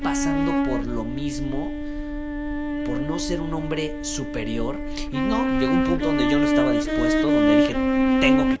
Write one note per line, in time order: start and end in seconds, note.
0.00 0.85 C#4
0.85 5.12 D4
5.12 5.98 C4
6.00 6.86 D4
6.86 7.27 D#4
7.27 7.69 D4
7.72 8.56 C4